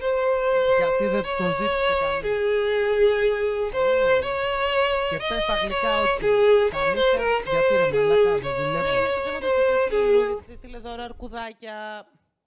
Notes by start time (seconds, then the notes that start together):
0.00 C5
1.24 C#5
2.22 G#4
3.73 C5
4.21 C#5
5.19 D#5
5.69 C#5
6.21 G#4
6.73 C#5
6.95 C5
7.17 A#4
7.45 C5
7.92 G#4
8.43 C#5
9.41 C5
9.90 G#4